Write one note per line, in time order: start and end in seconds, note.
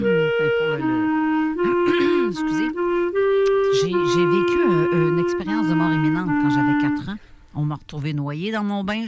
0.00 0.78 A#4
0.78 1.55 D#4
1.55 2.32 F4
2.32 2.71 D#4
2.73 3.12 F4
3.12 3.89 G4
3.89 5.43 F4
5.43 6.21 D#4
6.24 7.02 D4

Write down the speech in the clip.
ben, pour le. le- Excusez. J'ai j'ai vécu un- une expérience de mort imminente quand j'avais 4 ans. On m'a retrouvé noyé dans mon bain.